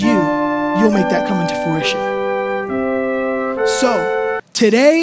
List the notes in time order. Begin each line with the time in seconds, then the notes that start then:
0.00 D4 F4 D5 A5
0.91 B3 D4 G5
1.77 G3 G4 B4
2.68 C4 C5 E5
3.56 A3 A4 F#5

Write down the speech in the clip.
you, you'll make that come into fruition. So today